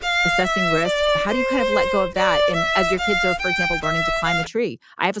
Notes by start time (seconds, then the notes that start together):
0.02 F5
0.44 E5
0.84 D5
1.27 C5
2.15 D5
2.53 E5
2.97 F5
3.38 G5
3.82 E5
4.24 F5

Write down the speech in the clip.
assessing risk. How do you kind of let go of that? And as your kids are, for example, learning to climb a tree, I have a